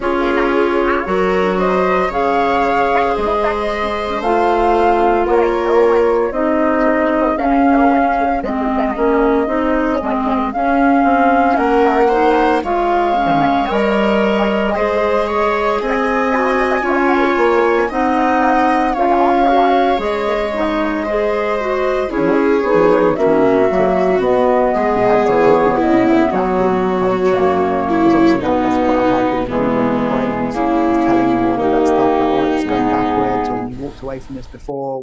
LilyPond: <<
  \new Staff \with { instrumentName = "flute" } { \time 4/4 \tempo 4 = 57 cis''4. dis''8 f''4 dis''4 | f''4 cis''4 dis''4 f''4 | dis''2 f''4 fis''4 | f''4 dis''2 gis''4~ |
gis''4 fis''4 f''4 dis''4~ | dis''4 cis''4 e''4 dis''4 | cis''8 dis''16 e''16 cis''2 b'4 | gis'2 g'4 gis'4 | }
  \new Staff \with { instrumentName = "viola" } { \time 4/4 gis'4 ais'8 c''8 cis''4 c''4~ | c''4 ais'4 gis'2~ | gis'2. ais'8 c''8 | cis''2 c''8 cis''8 dis''4 |
cis''4 dis''4 cis''2 | c''4 gis'4 fis'4. gis'8~ | gis'8 e'8 fis'4. e'8 dis'4 | b4 e'4 dis'2 | }
  \new Staff \with { instrumentName = "clarinet" } { \time 4/4 f'4 fis'4 gis'2 | f'2 dis'4 cis'4 | c'8 cis'8 dis'8 c'8 cis'4. dis'8 | f'8 cis'8 ais'4 gis'4. fis'8 |
f'4 dis'4 f'8 fis'8 gis'8 dis'8 | gis'8 fis'8 e'8 dis'8 cis'8 ais8 b4~ | b2 ais4 b4 | gis4 ais2 b4 | }
  \new Staff \with { instrumentName = "bassoon" } { \time 4/4 cis'4 fis4 cis4 gis4 | a4 ais4 c'4 cis'4 | gis8 ais8 c'8 gis8 cis'8 c'8 ais4 | gis4 g4 gis4 c'4 |
cis'8 ais8 c'4 cis'4 gis4~ | gis4 cis'8 b8 ais8 fis8 b8 gis8 | e8 cis8 fis4 fis,4 b,4 | e4 cis4 dis4 gis,4 | }
>>